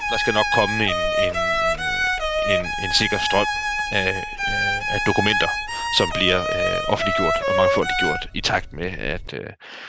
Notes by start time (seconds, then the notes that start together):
0.00 G#5
0.87 D#5
1.33 E5
1.77 F#5
2.19 D#5
2.63 G#5
4.37 G5
4.80 G#5
5.67 A#5
6.10 D#5
6.98 E5
7.41 C#5
7.81 F#5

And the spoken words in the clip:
Der skal nok komme en, en, øh, en, en sikker strøm af, af, af dokumenter, som bliver øh, offentliggjort og mangfoldiggjort i takt med, at øh,